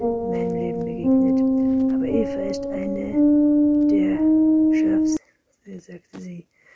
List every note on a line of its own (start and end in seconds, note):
0.00 1.03 A#3
1.03 2.07 C4
2.10 3.12 C#4
3.12 4.14 D4
4.14 5.17 D#4